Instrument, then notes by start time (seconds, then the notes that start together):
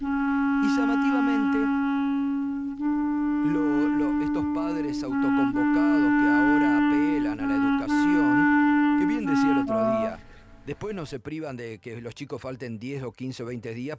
clarinet
0.00 C#4
2.77 D4
5.06 C#4
5.51 D4
7.37 C#4
7.85 D4
9.21 C#4
9.65 A3